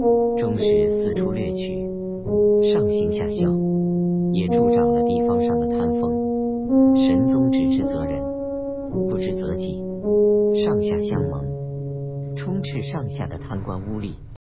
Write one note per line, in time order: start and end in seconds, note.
0.00 0.56 A#3
0.58 1.14 G#3
1.14 2.25 F#3
2.26 3.37 G#3
3.37 4.47 F3
4.47 6.68 A#3
6.68 7.79 C4
7.80 8.91 C#4
8.92 10.02 F#3
10.02 11.13 G#3
11.13 13.35 C#3